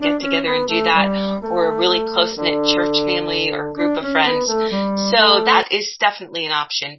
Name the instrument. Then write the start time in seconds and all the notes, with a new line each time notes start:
bassoon
0.00 D4
0.20 C#4
0.45 B3
0.67 A3
0.94 G3
1.41 A3
2.36 D3
3.75 D4
4.01 C#4
4.23 B3
4.46 A3
4.70 G3
5.16 A3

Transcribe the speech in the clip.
get together and do that or a really close knit church family or group of friends. So that is definitely an option.